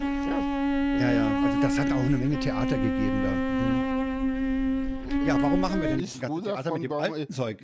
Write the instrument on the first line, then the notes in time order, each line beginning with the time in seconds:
viola
0.00 C#4
2.31 C4
5.09 C#4
5.69 D#4